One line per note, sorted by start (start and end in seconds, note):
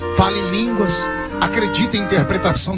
0.00 0.62 A#3
0.00 0.97 F4
0.00 0.64 A#4
0.00 0.64 D5
0.62 1.27 F3
0.62 1.29 A4
0.62 1.28 C5
0.97 1.29 D#4
1.28 1.94 G3
1.28 1.94 D4
1.28 1.93 A#4
1.28 1.94 A#4
1.94 2.57 C4
1.94 2.57 D#4
1.94 2.26 G4
1.94 2.57 D#5
2.26 2.57 A4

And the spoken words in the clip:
fala em línguas, acredita em interpretação